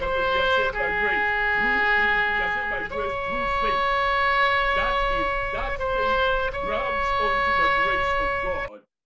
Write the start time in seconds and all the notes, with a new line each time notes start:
0.00 C5
0.73 G#4
2.90 C#5
5.79 C5
6.52 C#5